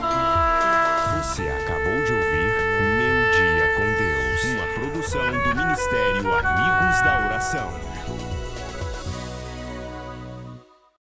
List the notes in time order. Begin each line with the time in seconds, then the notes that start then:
0.00 E4
1.37 A4
5.11 B4
5.32 C#5
5.55 F#4
5.77 B4
6.24 A#4
6.42 F#4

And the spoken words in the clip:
Você acabou de ouvir Meu Dia com Deus, uma produção do Ministério Amigos da Oração.